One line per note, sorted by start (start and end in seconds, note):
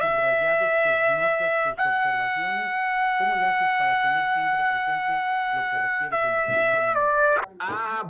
0.00 1.74 E5
1.77 6.11 F#5
6.11 6.94 E5
6.94 7.38 D5